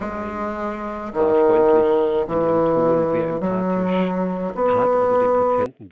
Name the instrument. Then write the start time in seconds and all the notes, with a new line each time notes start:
bassoon
0.00 G#3
1.13 D#3
2.27 E3
3.40 F#3
4.54 B3